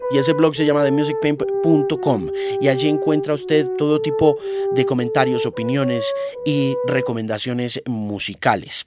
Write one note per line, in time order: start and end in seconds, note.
0.00 0.54 B4
0.55 1.37 A4
1.37 1.91 G4
1.91 2.19 F#4
2.19 3.29 G4
3.31 3.86 F#4
3.87 4.40 A4
4.40 4.95 G4
4.97 5.52 A4
5.53 5.76 B4
5.76 6.31 C#5
6.33 7.15 B4